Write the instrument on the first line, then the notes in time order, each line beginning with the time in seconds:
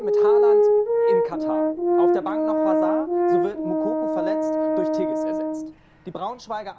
horn
0.00 G#4
0.86 A#4
1.32 D#4
1.77 F4
2.20 D#4
3.06 F4
3.53 D#4